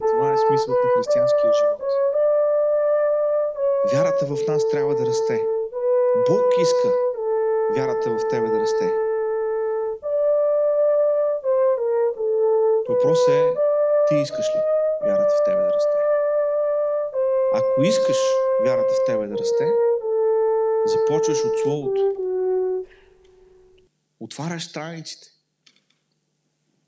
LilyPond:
\new Staff \with { instrumentName = "horn" } { \time 4/4 \tempo 4 = 84 a'4 b'8 d''4 cis''8 d''4~ | d''4 cis''4 a'2 | b'2 a'2~ | a'2 d''2 |
c''8 ais'8 a'4 b'4 d''4 | dis''4 d''2. | c''2. ais'4 | a'2~ a'8 g'8 fis'4 | }